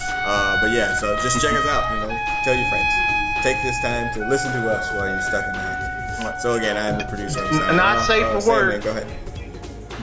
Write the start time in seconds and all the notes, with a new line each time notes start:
0.00 F#5
1.02 D#5
2.09 G#5
4.19 F#5
7.33 D#5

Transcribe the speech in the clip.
Uh, but yeah, so just check us out. You know, tell your friends. Take this time to listen to us while you're stuck in the house. So again, I'm the producer. I'm N- not off. safe Uh, for work. Sandman, Go ahead.